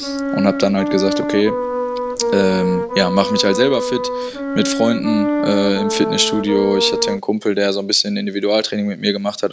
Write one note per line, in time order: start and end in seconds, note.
0.00 0.71 C#4
0.75 1.44 D4
1.44 2.15 B3
2.18 2.87 A#3
2.87 4.30 B3
4.32 5.02 C#4
5.02 5.73 D4
5.73 6.44 A3
6.46 7.17 A#3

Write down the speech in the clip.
und habe dann halt gesagt, okay, ähm, ja, mache mich halt selber fit mit Freunden äh, im Fitnessstudio. Ich hatte einen Kumpel, der so ein bisschen Individualtraining mit mir gemacht hat.